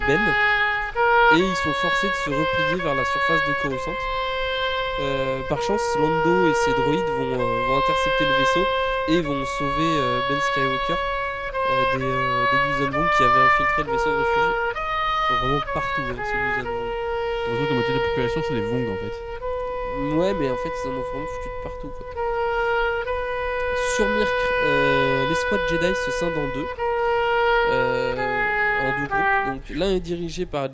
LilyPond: \new Staff \with { instrumentName = "oboe" } { \time 4/4 \tempo 4 = 65 gis'4 ais'8 cis''4 c''8 cis''4 | c''2 ais'2 | c''2 cis''2~ | cis''8 c''8 cis''4 d''4 ais'4 |
dis''4 cis''8 gis'8 ais'2~ | ais'4 b'2. | ais'4 b'2.~ | b'4 ais'4. gis'4 g'8 | }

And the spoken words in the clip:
Ben, et ils sont forcés de se replier vers la surface de Coruscant. Par chance, Lando et ses droïdes vont, intercepter le vaisseau et vont sauver Ben Skywalker des, des Vong qui avaient infiltré le vaisseau de réfugiés. Sont vraiment partout, hein, ces Vong. J'ai l'impression que la moitié de la population, c'est des Vong en fait. Ouais, mais en fait, ils en ont vraiment foutu de partout, quoi. Sur Mirk, euh, l'escouade Jedi se scinde en deux. euh, en deux groupes. Donc, l'un est dirigé par